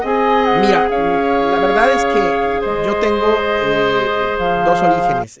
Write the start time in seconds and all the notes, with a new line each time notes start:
0.00 C4 G#4 D#5 G#5
0.45 F#5
0.89 C#4 C#5 F5
1.76 C#3
2.60 G#3 C5 D#5
4.38 F3 F5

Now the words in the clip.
Mira, mm, la verdad es que yo tengo eh, dos orígenes.